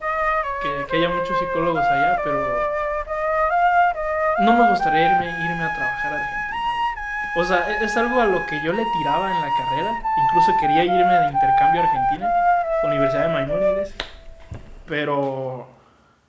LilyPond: \new Staff \with { instrumentName = "flute" } { \time 4/4 \tempo 4 = 138 dis''4 cis''4 c''2 | f''4 d''2 dis''4 | f''4 dis''4 f''4 g''4 | gis''2. ais''4 |
gis''1 | ais''2. a''4~ | a''8 g''8 f''4 g''4 a''8 g''8 | f''4 e''2 d''4 | }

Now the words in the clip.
que, haya muchos psicólogos allá, pero no me gustaría irme, irme a trabajar a Argentina, güey. O sea, e- es algo a lo que yo le tiraba en la carrera. Incluso quería irme de intercambio a Argentina, Universidad de Maimónides. Pero